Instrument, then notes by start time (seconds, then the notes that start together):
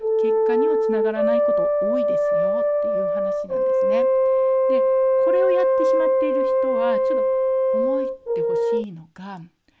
horn
0.00 A4
1.15 D5
3.49 C5
8.26 A#4